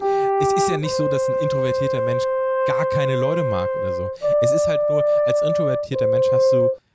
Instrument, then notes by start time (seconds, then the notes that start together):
horn
0.00 G4
0.82 C5
4.21 D5
5.92 C5